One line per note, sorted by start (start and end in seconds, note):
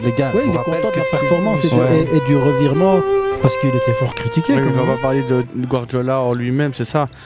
0.00 2.05 C5
2.05 2.72 B4
2.72 3.39 G4
3.39 4.07 C5
4.10 5.44 A#4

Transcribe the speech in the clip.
Les gars, Oui, je vous il est content de que la performance et, du, Ouais. et- et du revirement parce qu'il était fort critiqué. Ouais, il va pas parler de Guardiola en lui-même, c'est ça.